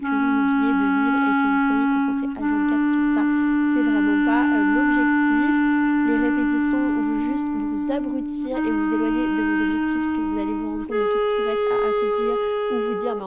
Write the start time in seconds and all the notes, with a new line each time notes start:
0.00 C#4
2.37 D4
8.50 D#4
10.88 G#4